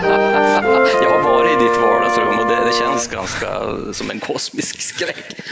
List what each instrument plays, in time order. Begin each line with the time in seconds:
0.00 tuba G3, trombone D#4, horn A#4, trumpet G5
0.33 trombone D4
0.61 tuba A3, trombone C4, horn C5, trumpet F5
0.91 trombone F4, trumpet D#5
1.23 tuba A#3, horn A#4, trumpet D5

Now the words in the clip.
jag har varit i ditt vardagsrum och det, det, känns ganska som en kosmisk skräck.